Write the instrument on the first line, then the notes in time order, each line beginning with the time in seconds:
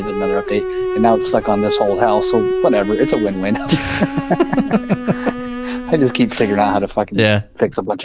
viola
0.00 G#4
0.46 F#4
1.41 G#4
1.88 F#4
2.80 D#4
3.32 C#4
4.71 B3
6.38 C#4